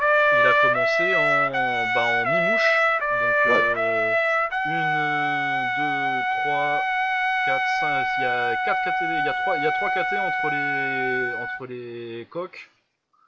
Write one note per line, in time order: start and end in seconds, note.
0.00 0.74 D5
0.74 1.49 E5
1.53 2.25 F#5
2.25 3.00 E5
3.00 3.75 D5
3.75 4.50 E5
4.50 11.62 F#5